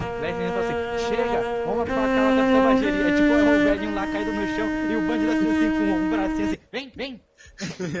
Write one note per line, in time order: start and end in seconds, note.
0.00 1.85 A#3
1.88 2.82 C4
2.82 3.75 D4
3.76 6.54 D#4